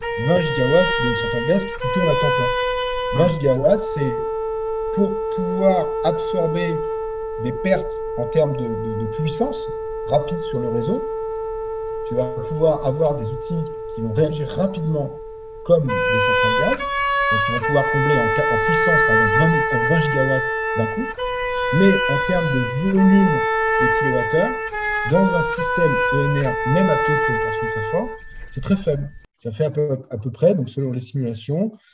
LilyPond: \new Staff \with { instrumentName = "oboe" } { \time 4/4 \tempo 4 = 68 ais'2 b'2 | a'1~ | a'1~ | a'1~ |
a'2 b'4 cis''4 | a'1 | b'2 a'2 | gis'8 ais'8 b'4 a'2 | }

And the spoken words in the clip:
20 gigawatts de centrales gaz qui tournent à temps plein. 20 gigawatts, c'est pour pouvoir absorber des pertes en termes de, puissance rapide sur le réseau, tu vas pouvoir avoir des outils qui vont réagir rapidement comme des centrales gaz, donc ils vont pouvoir combler en, puissance, par exemple, 20, 20 gigawatts d'un coup, mais en termes de volume de kilowattheure, dans un système ENR, même à taux de pénétration très fort, c'est très faible. Ça fait à peu, près, donc selon les simulations,